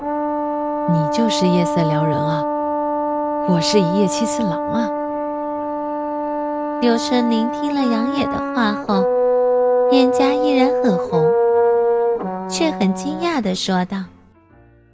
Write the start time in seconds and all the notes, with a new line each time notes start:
0.00 D4
7.76 C#4
8.87 B3
11.09 A#3
12.21 F#3